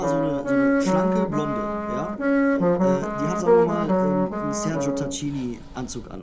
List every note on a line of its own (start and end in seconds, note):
0.00 0.43 C#3
0.43 0.85 C#4
0.85 1.28 F#3
1.31 2.17 G#3
2.18 2.59 C#4
2.59 2.78 F3
2.78 2.99 F#3
3.00 3.43 G#3
3.45 3.66 A#3
3.66 3.87 G#3
3.87 4.30 F#3
4.30 4.71 G#3
4.71 5.14 C#3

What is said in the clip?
mal so eine so eine schlanke Blonde, ja. Äh, die hat, sagen wir mal, ähm, einen Sergio Tacchini Anzug an